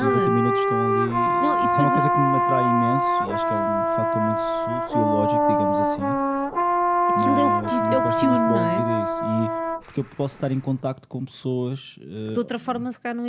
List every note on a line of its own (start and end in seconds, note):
0.00 1.09 G4
1.09 3.27 F4
3.29 4.90 E4
4.90 5.98 D4
5.98 6.52 C#4
6.55 7.63 F4
7.63 9.81 E4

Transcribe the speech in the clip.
Nada. 90 minutos estão ali. Não, Isso é uma coisa que me atrai imenso e acho que é um factor muito sociológico, digamos assim. Aquilo é o, que é o que te une, não é? E porque eu posso estar em contacto com pessoas eh, De outra forma, se calhar não